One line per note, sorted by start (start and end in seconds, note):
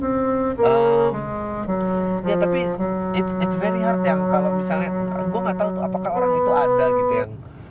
0.00 0.56 C4
0.57 1.11 A#3
1.11 1.66 G#3
1.66 2.22 F#3
2.22 2.77 F3
2.77 6.11 F#3
6.13 7.24 B3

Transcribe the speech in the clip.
um, ya tapi it's it's very hard yang kalau misalnya gue nggak tahu tuh apakah orang itu ada gitu yang